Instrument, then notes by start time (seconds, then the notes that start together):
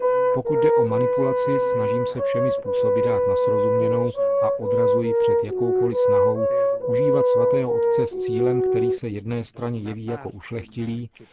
horn
0.00 B4
0.45 A#4
0.88 B4
2.16 C#5
2.64 B4
4.14 C#5
4.61 B4
5.03 A#4
5.47 F#4
5.91 B4
6.35 C#5
6.80 B4
7.65 A#4
8.11 F#4